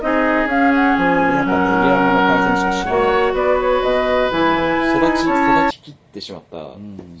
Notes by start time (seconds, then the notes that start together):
0.00 C4 D#4 G#4 D#5
0.45 C#4 F5
0.74 F#5
0.96 F3 G#5
1.44 F#3 A#4 F#5
2.85 A#3 F#4 C#5
3.33 B3 B4 D5
3.60 C#5
3.82 B2 D#5
4.31 E3 E4 G#5
4.77 E4
5.00 D#4
5.25 C#4 C#5 A5